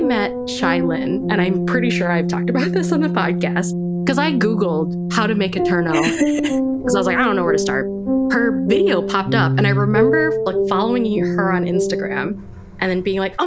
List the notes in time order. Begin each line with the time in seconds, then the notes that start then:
0.00 B3
0.59 C4
1.21 F3
5.57 F4
5.87 E4
6.17 D4
6.48 C4
6.83 B3
7.45 G3
8.05 C4
8.66 G3
9.25 C3
9.92 A3
10.51 G3
11.15 F3
11.72 G3